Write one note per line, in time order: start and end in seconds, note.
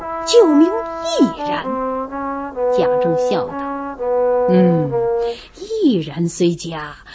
0.00 1.37 E4
1.37 1.60 D4
1.62 2.08 C4
2.08 2.53 C#4
2.53 3.47 B3
3.50 3.97 C#4
3.97 4.88 B3
4.88 5.35 A#3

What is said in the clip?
就名亦然。’”贾政笑道：“嗯，亦然虽佳，